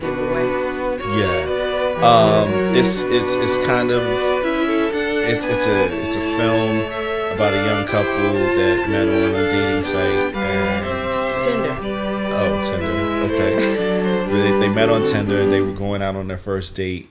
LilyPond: <<
  \new Staff \with { instrumentName = "violin" } { \time 4/4 \tempo 4 = 122 b'2 cis''4 d''4 | cis''2 b'2 | d''4 e''4 fis''4 gis''4 | a''2 e''4 f''4 |
g''4 a''4. g''8 f''4 | g''4 f''4 e''2 | d''2 e''4 c''4 | d''8 c''8 b'4 a'4 g'4 | }
  \new Staff \with { instrumentName = "violin" } { \time 4/4 fis'2 cis''4 b'4~ | b'4 ais'4 fis'2 | b'4. a'4. b'4 | cis''2. d''4 |
c''2 a'2 | g'4 b'4 c''2 | b'2. a'4~ | a'4 g'4 fis'4 d'4 | }
  \new Staff \with { instrumentName = "viola" } { \time 4/4 d'2 fis'2 | g'4 fis'8 e'8 d'2 | fis'4 e'4 d'2 | e'2 a'2 |
g'4 f'4 e'4 d'4~ | d'4 g'2.~ | g'2 e'2 | d'2~ d'8 c'8 b4 | }
  \new Staff \with { instrumentName = "cello" } { \time 4/4 b,4 b4 ais4 b4 | e4 fis4 b,2 | b4 cis'4 d'4 b4 | a2. d'4 |
e'4 f'4 cis'4 d'4 | b4 g4 c'4 c4 | g2 gis4 a8 g8 | fis4 g4 d4 g,4 | }
>>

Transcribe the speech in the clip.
give it away. Yeah. Um it's it's it's kind of it's it's a it's a film about a young couple that met on a dating site and Tinder. oh Tinder okay they, they met on Tinder they were going out on their first date